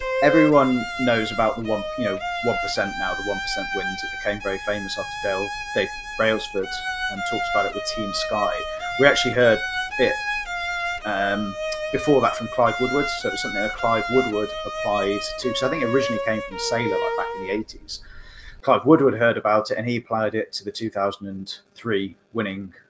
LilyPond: \new Staff \with { instrumentName = "violin" } { \time 4/4 \tempo 4 = 109 c''4 f''2 dis''4 | f''4 g''2. | gis''1 | fis''4 f''4 dis''2 |
f''4 fis''4 gis''4 f''4 | dis''2. f''4 | fis''4 f''4 dis''2 | cis''2 ais'2 | }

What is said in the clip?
Everyone knows about the one, you know, one percent now. The one percent wins. It became very famous after Dale Dave Brailsford and talks about it with Team Sky. We actually heard it um, before that from Clive Woodward. So it was something that Clive Woodward applied to. So I think it originally came from a sailor, like back in the 80s. Clive Woodward heard about it and he applied it to the 2003 winning